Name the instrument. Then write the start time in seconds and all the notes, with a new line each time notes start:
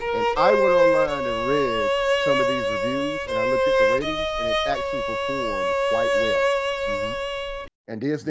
violin
0.00 A#4
0.36 C5
1.07 C#5
3.27 C5
4.01 D#5
4.74 C#5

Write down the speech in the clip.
And I went online and read some of these reviews and I looked at the ratings and it actually performed quite well. Mm-hmm. And this mm-hmm.